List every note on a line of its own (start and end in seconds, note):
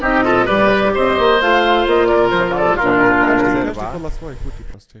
0.00 0.46 C4
0.00 0.23 D#4
0.00 0.23 G4
0.00 0.47 D#5
0.23 0.46 F4
0.23 0.45 A4
0.45 0.95 G3
0.45 1.38 G4
0.45 0.91 B4
0.45 0.93 D5
0.94 1.18 C4
0.94 2.08 C5
0.94 1.41 D#5
1.18 1.41 A#3
1.41 1.86 A3
1.41 2.80 F4
1.41 1.87 F5
1.86 2.31 A#3
1.86 2.05 D#5
2.05 2.54 A#4
2.05 2.28 D5
2.29 2.77 F3
2.29 2.52 C5
2.55 2.76 A4
2.55 2.77 D5
2.76 3.72 A#2
2.76 3.74 D4
2.76 3.69 F4
2.76 3.70 A#4